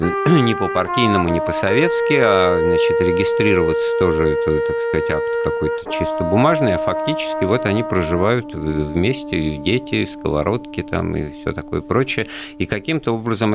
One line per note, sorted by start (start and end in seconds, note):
0.02 0.85 G4
0.86 1.26 F4
1.26 1.66 D#4
1.66 5.83 A#4
5.87 8.34 D#4
8.34 13.34 D4